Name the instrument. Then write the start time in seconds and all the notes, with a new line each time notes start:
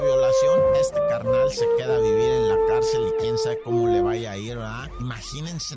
horn
0.00 C5
0.92 D5
1.24 C5
1.57 A#4
1.85 A4
3.67 F4